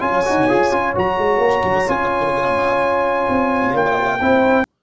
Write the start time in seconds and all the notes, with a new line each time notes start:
0.00 C#4 F4 C#5 G#5
0.25 D#4 F#4
0.48 F4 G#4
0.71 C#4 F4
0.94 F#3 F#4 A#5
1.18 G#3
1.38 A#3
1.63 F#3
1.87 C#4 F4 G#5
3.28 C4
3.74 A#3 G5
4.20 C4 E4 C5